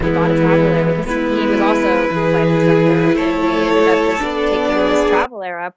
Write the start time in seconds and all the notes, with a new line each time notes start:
0.00 E3 G#3 B3 E4
1.04 G#3 B3 E4 B4
2.09 E3 E4 G#4
3.14 A3 A4 C#5
4.19 B3 D4 D5
4.74 G#4